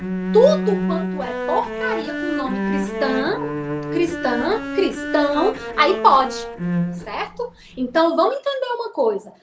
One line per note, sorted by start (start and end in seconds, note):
0.00 1.22 F#3
1.22 1.63 B3
1.64 2.05 A3
2.05 2.46 D4
2.47 2.87 G3
2.87 3.26 A3
3.26 4.08 D3
4.10 4.51 D4
4.52 4.93 C#4
4.94 5.33 D4
5.33 5.54 C4
5.57 5.74 A#3
5.74 6.15 A3
6.16 6.57 A#3
6.58 6.99 F3